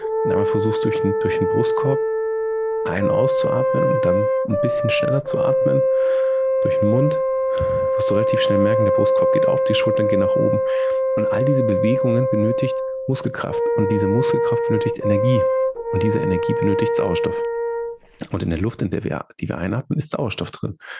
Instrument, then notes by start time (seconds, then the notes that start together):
horn
0.00 A4
2.98 C5
4.49 D5
5.25 C5
13.49 A#4
14.99 C5
15.75 A#4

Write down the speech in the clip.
und einmal versuchst durch den, durch den Brustkorb ein- auszuatmen und dann ein bisschen schneller zu atmen durch den Mund, wirst du relativ schnell merken, der Brustkorb geht auf, die Schultern gehen nach oben. Und all diese Bewegungen benötigt Muskelkraft und diese Muskelkraft benötigt Energie und diese Energie benötigt Sauerstoff. Und in der Luft, in der wir, die wir einatmen, ist Sauerstoff drin.